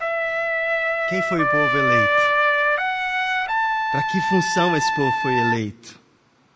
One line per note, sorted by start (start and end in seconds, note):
0.00 1.38 E5
1.38 2.77 D5
2.77 3.47 F#5
3.47 5.57 A5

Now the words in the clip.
Quem foi o povo eleito? Para que função esse povo foi eleito?